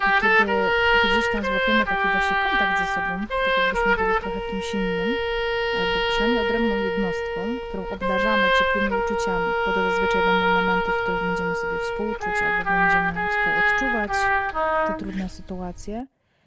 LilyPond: \new Staff \with { instrumentName = "oboe" } { \time 4/4 \tempo 4 = 128 g'8 a'8 ais'2 c''4 | g'2. c''4 | ais'8 a'8 ais'2.~ | ais'1~ |
ais'4 c''2 ais'4~ | ais'1~ | ais'2 gis'4 g'4 | gis'2 g'4 dis'4 | }